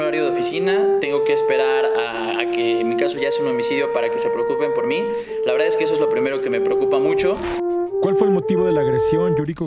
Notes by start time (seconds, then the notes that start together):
0.00 F4
0.52 G4
1.02 A4
2.12 F4
3.15 A#4
5.26 A4
6.32 G4
7.38 F4
7.89 G4
8.41 A4